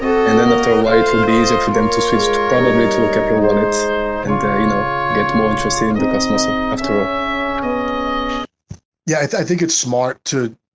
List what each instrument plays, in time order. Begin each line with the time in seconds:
0.00 tuba C4, trombone F#4, viola A4, oboe D#5
0.45 tuba A#3, viola A#4
0.85 tuba A3, trombone F4, viola C5, oboe F5
1.26 oboe D#5
1.72 tuba A#3, viola A#4, oboe C#5
2.12 tuba G#3
2.57 tuba G3, trombone D#4
3.39 tuba G#3, viola G#4, oboe C5
4.24 tuba C#3, trombone F4, oboe C#5
5.94 tuba C4, trombone D#4, oboe D#5
6.77 trombone C#4, tuba C#4, oboe E5
7.62 tuba B3, oboe D#5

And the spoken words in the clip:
And then after a while, it would be easier for them to switch to probably to a Keplr wallet and, uh, you know, get more interested in the Cosmos after all. Yeah, I, th- I think it's smart to